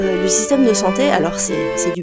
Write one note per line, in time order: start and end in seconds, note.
0.00 0.48 D4
0.00 0.48 F#4
0.00 0.49 A4
0.00 1.49 D5
0.49 1.50 G3
0.49 1.47 G4
0.49 1.46 B4
1.46 1.95 A3
1.46 1.72 E4
1.46 1.95 A4
1.46 1.95 C5
1.74 1.95 F4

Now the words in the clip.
euh, le système de santé, alors c'est, du